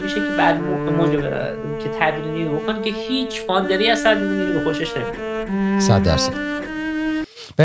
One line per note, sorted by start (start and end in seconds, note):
0.00 0.57 D4
0.57 1.17 D3
1.21 3.62 A3
3.62 4.83 D4
4.83 5.13 A#3
5.16 5.47 A3
5.47 6.04 G3
6.04 6.32 C4
6.32 6.63 D4
6.65 7.24 D#4